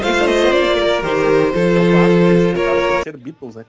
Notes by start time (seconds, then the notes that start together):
0.00 A3 F4 C5 F5
0.26 D#5
0.52 A#3 D5
0.76 A#4
1.01 D#3 G4 C5
1.51 F3 F4 A4
2.54 A#3 A#4 C#5